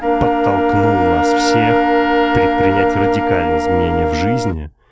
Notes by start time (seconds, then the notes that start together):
0.00 A#3 D4 A#4 F5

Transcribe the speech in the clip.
подтолкнул нас всех предпринять радикальные изменения в жизни,